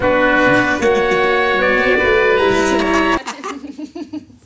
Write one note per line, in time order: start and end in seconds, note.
0.00 0.79 B3
0.00 0.81 D4
0.00 0.80 F#4
0.00 0.82 B4
0.79 1.58 A#3
0.79 2.40 F#4
0.79 1.98 C#5
0.79 1.61 F#5
1.58 1.98 B3
1.58 2.37 D5
1.98 2.39 A3
1.98 2.78 B4
2.37 3.18 G3
2.37 3.18 E4
2.37 3.17 A#5
2.79 3.18 C#5